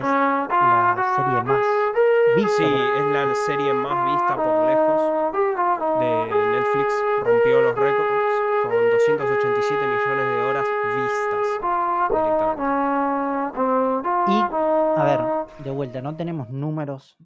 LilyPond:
\new Staff \with { instrumentName = "trombone" } { \time 4/4 \tempo 4 = 124 cis'4 f'4 fis'4 gis'4 | ais'4 gis'2. | f'4 dis'2 g'8 f'8 | dis'4 gis'2 ais'4 |
gis'2 ais'4 gis'4~ | gis'1 | f'4 dis'4 cis'2 | c'4 f'4 dis'2 | }